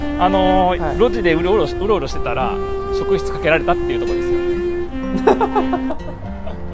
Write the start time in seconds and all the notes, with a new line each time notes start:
0.00 D4
0.66 F4
2.10 G4
3.49 F4
4.89 C4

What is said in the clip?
あのーはい。路地でうろうろうろうろしてたら職質かけられたっていうところですよね。